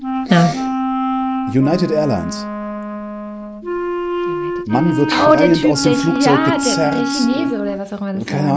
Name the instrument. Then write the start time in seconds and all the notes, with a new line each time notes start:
clarinet
0.00 C4
0.26 A#3
0.52 C4
1.57 G#3
3.63 F4
4.66 D#4
5.69 C#4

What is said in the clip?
Ja. United Airlines. United Mann wird oh, schreiend aus dem Flugzeug ja, gezerrt. Der, der Chinese oder was auch immer das Keine war.